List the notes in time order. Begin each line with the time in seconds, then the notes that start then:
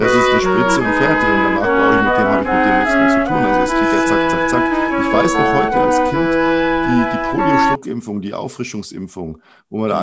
0.00 B3 F#4 B4 D#5
0.41 F#3 A#4 C#5
0.64 E4
0.79 G#3 D#4 G#4 B4
1.22 E4
1.60 A#3 C#4 F#4 C#5
2.03 B3 D#5
2.22 C#4 E5
2.43 C4 D#4 G#4 F#5
2.85 C#4 E5
3.25 B3 D#4 B4 F#5
3.67 E4 G#5
4.06 E3
4.52 E4
4.70 D#4
4.90 C#4 C#5
5.10 B3
5.31 A3 F#5
5.71 B3 D#4 B4
6.10 E3 E4 G#5
6.96 E4
7.36 C#4 C#5 A5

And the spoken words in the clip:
Das ist eine Spritze und fertig. Und danach brauche ich mit dem, habe ich mit dem nichts mehr zu tun. Also es geht ja zack, zack, zack. Ich weiß noch heute als Kind, die, die Polio-Schluckimpfung, die Auffrischungsimpfung, wo man da mhm.